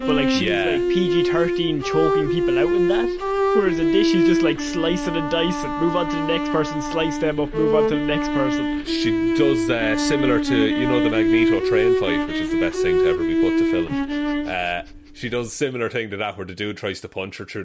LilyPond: \new Staff \with { instrumentName = "viola" } { \time 4/4 \tempo 4 = 132 c'4 f'2. | g'4 f'2 g'4 | e'2 d'2~ | d'1~ |
d'8 a4 d'2 e'8~ | e'4. d'4. cis'8 d'8~ | d'8 e'4 fis'4 d'8 dis'8 e'8 | fis'4 e'4. cis'8 d'4 | }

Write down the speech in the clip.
But like she's Yeah. like PG thirteen, choking people out in that. Whereas in this, she's just like slicing and dicing. Move on to the next person, slice them up. Move on to the next person. She does uh, similar to you know the Magneto train fight, which is the best thing to ever be put to film. uh, she does similar thing to that, where the dude tries to punch her through